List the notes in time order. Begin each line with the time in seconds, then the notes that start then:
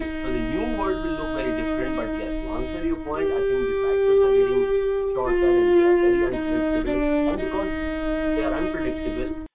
0.00 D#4
3.15 G4
5.25 F4
6.32 D#4
6.85 D4
7.37 D#4